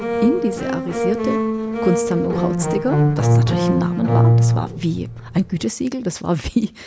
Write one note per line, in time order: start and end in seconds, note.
0.00 0.58 A#3
0.58 0.87 C4
0.91 1.17 A#3
1.17 1.74 A3
1.74 2.31 A#3
2.33 2.61 F3
2.61 2.90 D#3
2.90 3.19 D3
3.19 3.48 A#2
3.49 4.05 F3
4.05 4.63 A#2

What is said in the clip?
in diese arisierte Kunstsammlung Hautsticker, was natürlich ein Namen war. Das war wie ein Gütesiegel, das war wie